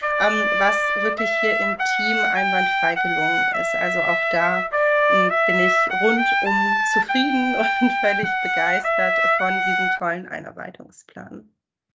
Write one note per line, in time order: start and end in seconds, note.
0.01 1.17 D5
1.17 1.76 E5
1.78 2.35 F#5
2.35 2.94 G5
2.95 3.53 F#5
3.53 4.71 E5
4.71 5.29 D5
5.29 5.88 E5
5.90 6.18 F#5
6.18 6.45 G5
6.45 7.04 A5
7.07 8.23 G5
8.23 8.82 F#5
8.83 9.39 E5
9.39 9.98 F#5